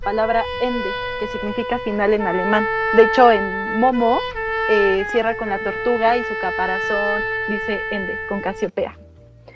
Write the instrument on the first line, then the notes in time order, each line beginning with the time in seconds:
oboe
0.02 B4
2.18 A4
3.92 B4
4.34 A4
4.97 G#4
5.20 A4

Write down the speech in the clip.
palabra Ende, que significa final en alemán. De hecho, en Momo eh, cierra con la tortuga y su caparazón dice Ende, con Casiopea.